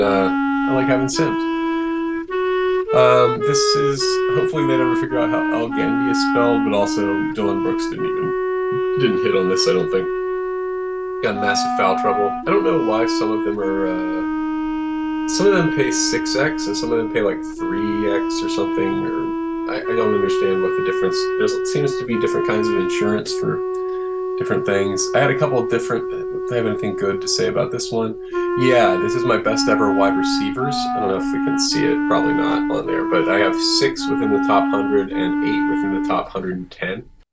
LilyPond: \new Staff \with { instrumentName = "clarinet" } { \time 4/4 \tempo 4 = 53 cis'4 e'4 fis'8 a'8 gis'8 fis'8 | e'8 dis'8 cis'4 dis'8 e'8 fis'4~ | fis'2 b4 e'4 | dis'2.~ dis'8 e'8~ |
e'4. fis'2 f'8~ | f'8 fis'2.~ fis'8~ | fis'4 f'4 cis'4 b8 cis'8 | d'4 e'4 cis'4 d'4 | }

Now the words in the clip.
Uh, I like having Sims. Um, this is hopefully they never figure out how El Gandy is spelled, but also Dillon Brooks didn't even didn't hit on this. I don't think got massive foul trouble. I don't know why some of them are. Uh, some of them pay 6x and some of them pay like 3x or something or I, I, don't understand what the difference there seems to be different kinds of insurance for different things. I had a couple of different i have anything good to say about this one? Yeah this is my best ever wide receivers. I don't know if we can see it probably not on there but i have six within the top 100 and eight within the top 110